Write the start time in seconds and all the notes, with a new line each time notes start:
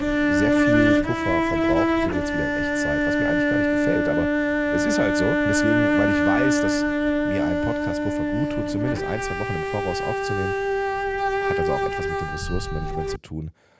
0.00 D4
1.03 E4
2.11 D4
8.96 G4